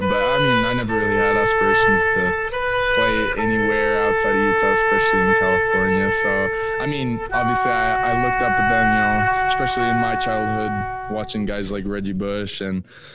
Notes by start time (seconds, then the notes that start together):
0.00 B4
0.88 A4
2.52 B4
3.36 A4
7.29 F#4